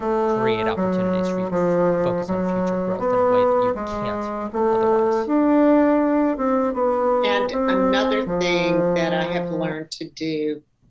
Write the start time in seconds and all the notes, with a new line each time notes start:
0.00 A3
0.75 F#3
1.50 F3
2.27 F#3
2.99 B3
3.74 G#3
4.52 A3
5.26 D4
6.37 C4
6.73 B3
7.52 C4
8.26 F3